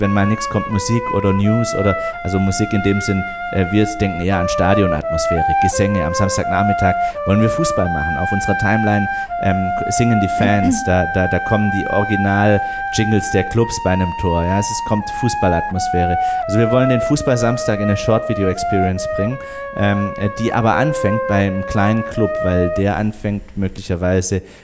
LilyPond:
\new Staff \with { instrumentName = "flute" } { \time 4/4 \tempo 4 = 84 cis''4 b'4 e''4 f''4~ | f''2 d''4 e''8 g''8 | c''4 f''4 d''4 g''4~ | g''4 f''2 g''4~ |
g''2. ais''4~ | ais''4 gis''4 fis''4 e''4 | dis''2 f''8 dis''8 cis''4~ | cis''4 c''4 cis''4 dis''4 | }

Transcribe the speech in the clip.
wenn mal nichts kommt, Musik oder News oder also Musik in dem Sinn, äh, wir denken eher an Stadionatmosphäre, Gesänge. Am Samstagnachmittag wollen wir Fußball machen. Auf unserer Timeline ähm, singen die Fans, da, da, da kommen die Original-Jingles der Clubs bei einem Tor. Ja, es ist, kommt Fußballatmosphäre. Also wir wollen den Fußball Samstag in eine Short-Video-Experience bringen, ähm, die aber anfängt beim kleinen Club, weil der anfängt möglicherweise